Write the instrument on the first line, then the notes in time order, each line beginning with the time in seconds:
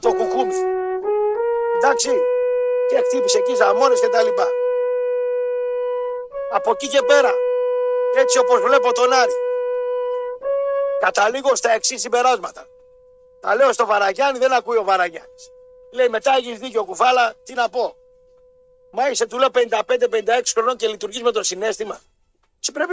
horn
0.03 F#4
1.03 G#4
1.35 A#4
2.05 B4
6.31 C#5
6.99 B4
10.41 C#5
11.08 B4